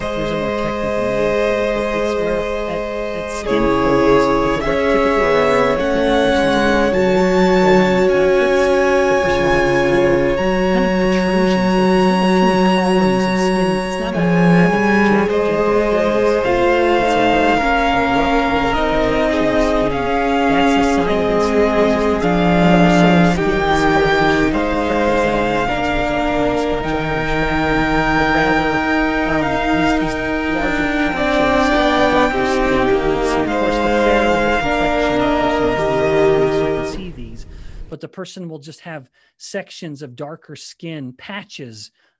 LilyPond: <<
  \new Staff \with { instrumentName = "violin" } { \time 4/4 \tempo 4 = 52 dis''2. cis''4 | e''4 fis''4 a''4 gis''4~ | gis''4 ais''2.~ | ais''16 gis''4 dis''4 f''4.~ f''16~ |
f''16 dis''4 f''4 dis''4 f''8.~ | f''16 g''4 f''2 g''8.~ | g''4. f''8 g''2~ | g''4 f''4. dis''4. | }
  \new Staff \with { instrumentName = "violin" } { \time 4/4 c''2. gis'4 | cis''1~ | cis''1~ | cis''4~ cis''16 c''2 ais'8.~ |
ais'8. gis'2.~ gis'16~ | gis'16 g'4 c''4 ais'4.~ ais'16~ | ais'2. d''4 | g'4 c''4 ais'2 | }
  \new Staff \with { instrumentName = "viola" } { \time 4/4 gis'2. e'4 | gis'4 cis'4 fis'2 | f'4 fis'2.~ | fis'16 gis'2 f'8 dis'8 cis'8.~ |
cis'16 dis'4 cis'4 c'4 d'8.~ | d'16 dis'2 d'4 dis'8.~ | dis'2. d'4 | dis'2 d'4 g'4 | }
  \new Staff \with { instrumentName = "cello" } { \time 4/4 gis2. cis4 | cis'8 b8 a8 gis8 fis4 cis'4 | cis4 fis2.~ | fis16 f8 g8 gis4 a4 ais8.~ |
ais16 c'4 cis'4 gis4 f8.~ | f16 dis4 gis4 ais4 dis8.~ | dis4 dis'4. d'8 c'8 b8 | c'8 ais8 gis4 ais4 dis4 | }
>>